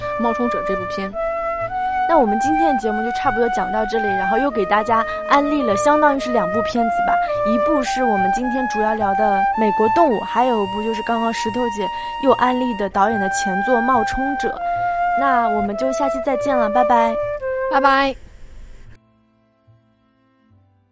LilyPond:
\new Staff \with { instrumentName = "flute" } { \time 4/4 \tempo 4 = 107 d''2 e''4 fis''4 | g''4 fis''2 g''4 | dis''2 d''4 dis''4 | f''4 d''4 g''4 gis''4 |
g''4 a''4 ais''2~ | ais''2. g''4~ | g''2 f''2 | e''4 d''2 c''4 | }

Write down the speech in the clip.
《冒充者》这部片。那我们今天的节目就差不多讲到这里，然后又给大家安利了，相当于是两部片子吧，一部是我们今天主要聊的《美国动物》，还有一部就是刚刚石头姐又安利的导演的前作《冒充者》。那我们就下期再见了，拜拜，拜拜。